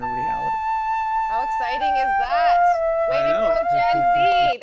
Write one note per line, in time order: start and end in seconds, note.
0.00 1.80 A5
1.80 2.25 G5
2.28 2.73 F5
2.73 3.63 E5
3.63 4.53 F5